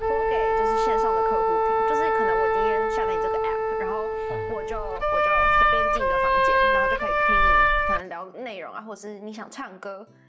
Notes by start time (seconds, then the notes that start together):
0.00 A4
5.00 D5
5.99 C5
6.99 D5